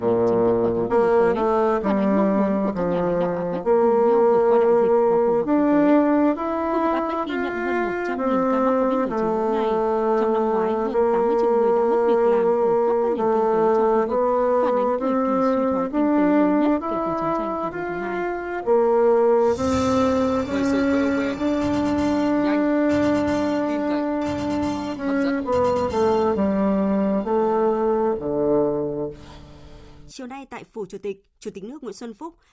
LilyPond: \new Staff \with { instrumentName = "bassoon" } { \time 4/4 \tempo 4 = 66 ais,4 ais8 a8 g4 f4 | ais2 d'4 e'4 | f'4 c'4 a2 | ais2~ ais8 a4 b8~ |
b8 c'4 d'4 e'4 f'8~ | f'8 ais4 c'4 cis'4 d'8~ | d'2.~ d'8 cis'8 | b8 a8 g4 a4 d4 | }